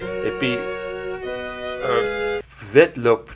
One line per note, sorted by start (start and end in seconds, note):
0.00 1.21 F#3
0.00 1.83 F#4
0.00 1.20 A#4
0.00 1.20 C#5
1.22 1.82 B3
1.22 2.41 B4
1.22 1.80 D#5
1.80 2.41 G#3
1.80 2.41 G#4
1.80 2.40 F5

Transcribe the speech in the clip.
et puis, euh, vite, là,